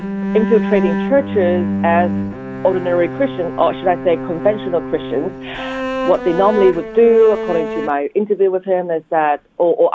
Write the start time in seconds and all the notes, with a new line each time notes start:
0.00 G3
1.15 G2
2.30 C3
5.57 C4
6.14 B3
6.74 A3